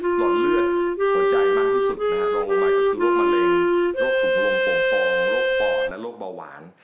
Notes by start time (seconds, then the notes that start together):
0.00 F4
0.96 G4
1.96 G#4
2.46 G4
2.97 F4
3.93 C5